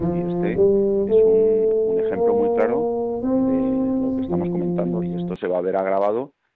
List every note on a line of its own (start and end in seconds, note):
0.00 0.52 F3
0.56 1.08 G3
1.08 2.14 A3
2.14 3.21 A#3
3.21 4.28 C4
4.28 5.35 F3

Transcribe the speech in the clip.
Y este es un, un ejemplo muy claro de lo que estamos comentando. Y esto se va a ver agravado